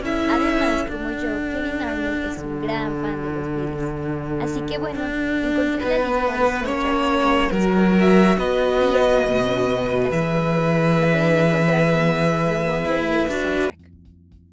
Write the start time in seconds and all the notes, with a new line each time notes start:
0.00 C#4 E4 A4 E5
0.87 D4 F#5
2.37 D3
4.95 D4
5.80 B3 B4
6.64 A#3 C#4 C#5
7.50 F#3 F#4 A#4
7.99 E5
8.38 B3 B4 D#5
9.25 B2
10.10 E3 G#4 E5
12.84 E4
13.28 D4 F#4